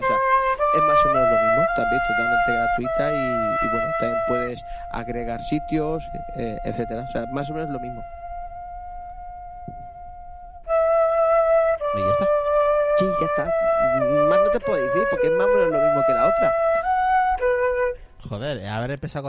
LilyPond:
\new Staff \with { instrumentName = "flute" } { \time 4/4 \tempo 4 = 107 c''4 d''4 e''4 f''4~ | f''4 e''2. | f''1~ | f''1~ |
f''2. e''4~ | e''4 d''2. | e''4 d''4 cis''4 b'4 | e''2 fis''4 b'4 | }